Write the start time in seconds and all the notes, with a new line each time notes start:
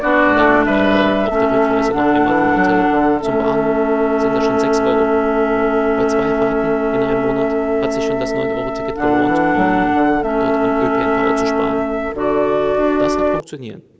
0.00 B3 D4 F#4 D5
0.34 A3
0.64 G3 B4 E5
1.29 A3 C#4 A4
1.91 D3 D4 F#5
2.27 E3
2.55 F#3
2.91 D3
3.20 A3 C#4 E5
8.95 D3 D4 F#5
9.27 E3
9.56 F#3
9.94 D3
10.22 A3 C#4 E5
12.14 D3 F#4 D5
12.76 D4